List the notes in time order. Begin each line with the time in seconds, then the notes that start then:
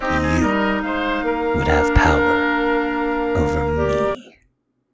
0.00 C4 D#4 G4 D#5
0.22 G#4
0.40 G3 A#4
0.81 G#3 C5 F5
1.22 A#3 A#4
1.66 D4
3.75 G4 D5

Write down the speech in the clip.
you would have power over me?